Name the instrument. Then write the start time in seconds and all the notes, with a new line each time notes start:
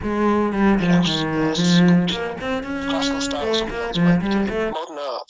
cello
0.02 G#3
0.52 G3
0.79 F3
1.05 D#3
1.56 F3
2.10 A#3
2.40 C4
2.63 C#4
3.40 A3
3.70 A#3
3.94 F3
4.21 G3
4.49 A3